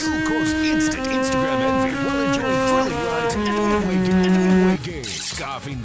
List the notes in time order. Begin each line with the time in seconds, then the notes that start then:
0.00 D#4
0.95 C4
1.93 C#4
2.41 C4
2.87 A#3
3.34 G#3
3.83 F#3